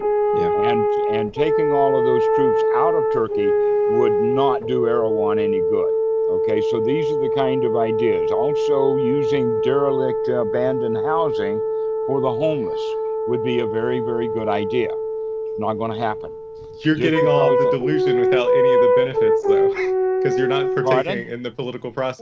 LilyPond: \new Staff \with { instrumentName = "horn" } { \time 4/4 \tempo 4 = 91 gis'2 a'2~ | a'4 gis'2 a'4~ | a'1~ | a'1~ |
a'1~ | a'1~ | a'2 b'4 fis'4 | b'4 a'8 g'8 fis'2 | }